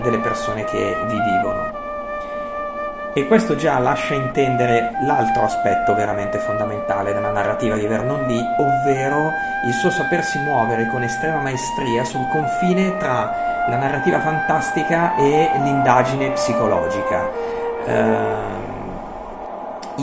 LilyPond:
\new Staff \with { instrumentName = "flute" } { \time 4/4 \tempo 4 = 104 d''4 dis''4 f''8 dis''8 d''4~ | d''2~ d''8 dis''4 f''8~ | f''8 g''4 f''4 dis''4 d''8~ | d''4. dis''4 f''4 g''8~ |
g''1 | ais''4 g''8 f''8 dis''4 f''4 | g''2 a''8 g''8 f''8 e''8 | d''4 c''4 ais'4 a'4 | }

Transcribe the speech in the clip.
delle persone che vi vivono. E questo già lascia intendere l'altro aspetto veramente fondamentale della narrativa di Vernon Lee, ovvero il suo sapersi muovere con estrema maestria sul confine tra la narrativa fantastica e l'indagine psicologica. Uh,